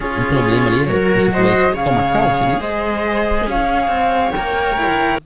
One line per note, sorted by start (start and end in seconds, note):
0.00 0.86 C#4
0.00 0.87 F4
0.00 0.87 G#4
0.00 1.31 C#5
0.86 1.73 F#3
0.86 1.71 F#4
0.86 1.32 A#4
1.32 1.73 C5
1.32 1.75 D#5
1.71 2.59 C#3
1.71 4.32 G#4
1.71 2.59 C#5
1.71 2.61 F5
2.59 3.46 G#3
2.59 3.46 C5
2.59 3.47 D#5
3.46 3.87 C#4
3.46 5.18 C#5
3.46 4.31 F5
3.87 4.31 C4
4.31 4.77 A#3
4.31 5.18 A#4
4.31 5.18 G5
4.77 5.18 E4